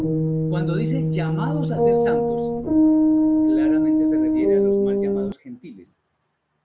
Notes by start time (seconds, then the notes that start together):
0.00 D#3
1.75 A#3
2.66 D#4
4.41 G3